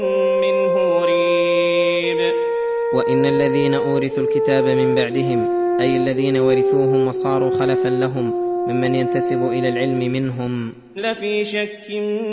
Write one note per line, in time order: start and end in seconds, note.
0.00 2.03 C5
2.03 4.06 A#4
4.09 5.08 A4
5.08 6.10 F4
6.12 7.10 G4
7.10 8.12 F#4
8.14 10.17 F4